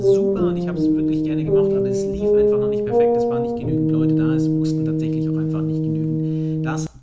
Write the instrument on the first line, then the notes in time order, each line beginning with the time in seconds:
tuba
0.00 G3
0.37 F3
0.73 D#3
1.46 G3
2.18 G#3
2.89 A#3
3.63 D#3